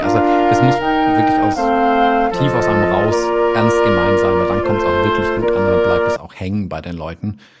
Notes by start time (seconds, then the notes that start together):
0.00 D4 F4 A#4 F5
0.78 D#4 G5
1.55 A3 C4 C5 F5
2.30 F3 F4 A4 D#5
3.08 A#3 A#4 D5
4.63 A3 C5
5.40 A#3 A#4 D5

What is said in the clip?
Also das muss wirklich aus tief aus einem raus ernst gemeint sein, weil dann kommt es auch wirklich gut an und dann bleibt es auch hängen bei den Leuten.